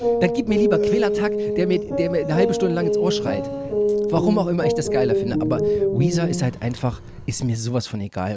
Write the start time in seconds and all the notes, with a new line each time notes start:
0.00 A#3
0.48 G#3
1.90 C#4
2.34 A#3
2.79 G#3
3.24 C#4
3.69 G#3
4.16 F3
4.60 A#3
4.85 G#3
5.07 G3
5.31 D#3
5.55 G#3
5.77 G3
5.98 F3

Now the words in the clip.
Dann gib mir lieber Quälertag, der mir, der mir eine halbe Stunde lang ins Ohr schreit. Warum auch immer ich das geiler finde. Aber Weezer ist halt einfach, ist mir sowas von egal.